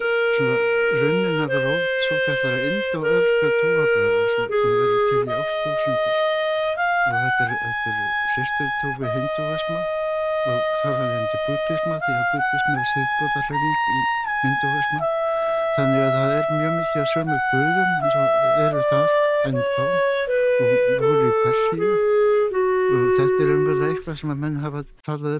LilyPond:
\new Staff \with { instrumentName = "clarinet" } { \time 4/4 \tempo 4 = 80 ais'2 c''2 | ais'2 gis'4 dis''4~ | dis''4 f''8 fis''8 gis''2 | dis''1 |
f''8 fis''8 gis''4 ais''4 gis''4 | e''2. fis''4 | e''4 d''4 cis''4 b'4 | a'4 gis'4 fis'2 | }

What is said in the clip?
svona runnin af rót svo kallara indo-örka trúabræða sem er búin að vera til í állþúsundir og þetta er, er sýstur trúi hinduisma og þar hann hendur bútisma því að bútisma er síðbóðarhefing í hinduisma þannig að það er mjög mikið að sömu guðum eins og eru þar ennþá og voru í Persíu. Og þetta er umverða eitthvað sem að menn hafa talað